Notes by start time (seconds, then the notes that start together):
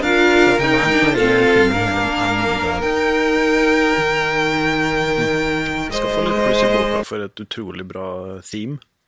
0.00 D4 F4 A#4 F5
0.59 D#4 G5
0.91 D4
1.13 C4 F4 A4 F5
1.70 A#3 D4 A#4
2.81 D#4 G5
3.97 D#3
5.90 G#3 C5 D#5